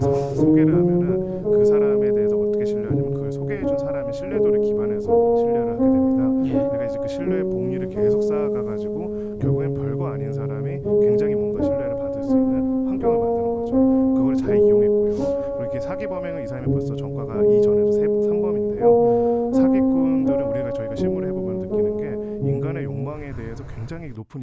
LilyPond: \new Staff \with { instrumentName = "tuba" } { \time 4/4 \tempo 4 = 83 cis8 dis8 f8 fis8 gis2 | cis4 cis'4 gis4 ais4 | c'4 cis'4 fis4 gis4~ | gis4 cis2 gis4 |
cis'4 c'4 ais4 c'4 | gis4 cis'2 cis4 | gis2 ais4 c'4 | cis'4 fis4 gis4 cis4 | }